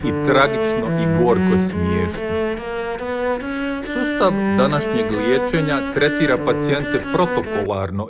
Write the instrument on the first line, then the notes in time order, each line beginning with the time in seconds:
cello
0.02 D3
0.42 A3
0.85 E3
1.26 F#3
1.72 G#3
2.16 A3
2.57 A#3
2.99 B3
3.40 C#4
3.86 D4
4.27 G3
4.70 A3
5.13 B3
5.53 C#4
5.96 D4
6.37 D3
6.81 D4
7.03 C#4
7.22 B3
7.44 A3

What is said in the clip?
i tragično i gorko smiješni. Sustav današnjeg liječenja tretira pacijente protokolarno